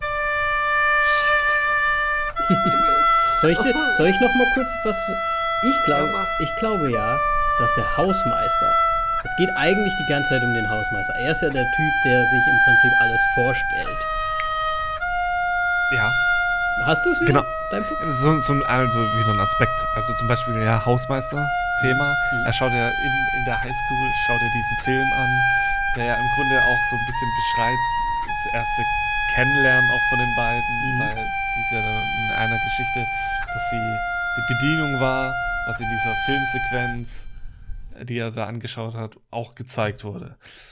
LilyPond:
\new Staff \with { instrumentName = "oboe" } { \time 4/4 \tempo 4 = 52 d''2 e''4 fis''8 g''8 | e''2 d''4 e''4 | fis''2 g''2 | dis''4 f''2 dis''4~ |
dis''2~ dis''8 f''4 g''8~ | g''8 gis''4 g''4 gis''4 ais''8~ | ais''8 gis''2~ gis''8 g''4~ | g''4 f''2 g''4 | }